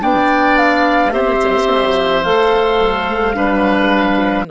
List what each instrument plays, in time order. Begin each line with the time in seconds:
0.00 bassoon B3, clarinet D4, oboe D5, flute G5
0.57 flute F5
1.11 bassoon C4, clarinet G4, oboe C5, flute E5
2.23 bassoon A3, clarinet A4, flute F5
3.34 bassoon G3, clarinet D4, oboe B4